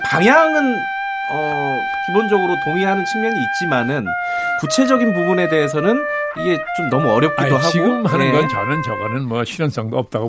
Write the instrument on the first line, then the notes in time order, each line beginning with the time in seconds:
trumpet
0.00 G5
4.05 F5
4.64 D#5
5.75 D5
6.36 D#5
6.66 F5
6.91 D5
8.07 C5